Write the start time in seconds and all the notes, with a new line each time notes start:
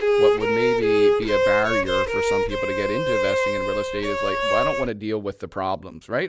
0.00 G#4
0.40 A#4
0.81 G#4
1.27 C5
1.64 C#5
1.86 C5
2.07 A#4
2.49 C5
4.02 C#5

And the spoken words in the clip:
what would maybe be a barrier for some people to get into investing in real estate is like well I don't want to deal with the problems right?